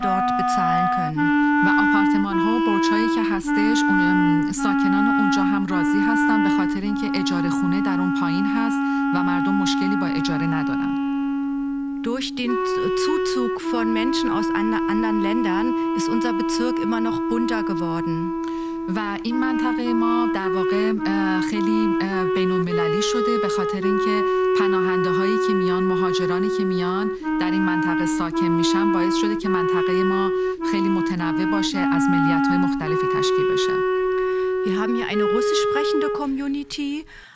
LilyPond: \new Staff \with { instrumentName = "clarinet" } { \time 4/4 \tempo 4 = 53 b4 d'4 e'4 d'4 | cis'4 d'4 cis'2~ | cis'2. fis'4 | e'1~ |
e'4 dis'8 e'8 fis'8 dis'8 e'8 fis'8 | gis'4 fis'2. | dis'4 e'4 fis'4 e'8 dis'8 | cis'4 fis'2 gis'4 | }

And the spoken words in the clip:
dort bezahlen können. و آپارتمان ها و برج هایی که هستش اون ساکنان اونجا هم راضی هستن به خاطر اینکه اجاره خونه در اون پایین هست و مردم مشکلی با اجاره ندارن. Durch den Zuzug von Menschen aus anderen Ländern ist unser Bezirk immer noch bunter geworden. و این منطقه ما در واقع خیلی بین المللی شده به خاطر اینکه پناهنده هایی که میان مهاجرانی که میان در این منطقه ساکن میشن باعث شده که منطقه ما خیلی متنوع باشه از ملیت های مختلفی تشکیل بشه Wir haben hier eine russisch sprechende Community,